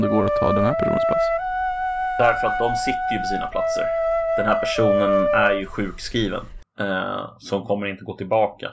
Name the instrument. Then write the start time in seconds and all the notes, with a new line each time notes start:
flute
0.00 D5
0.70 E5
1.38 F#5
3.51 E5
4.74 D5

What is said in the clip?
det går att ta den här personens plats? Därför att de sitter ju på sina platser. Den här personen är ju sjukskriven. Eh, så hon kommer inte gå tillbaka.